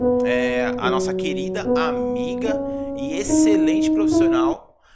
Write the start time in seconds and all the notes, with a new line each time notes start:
0.00 B3
0.82 F#3
1.64 B3
2.44 C#4
3.28 D#4
4.11 E4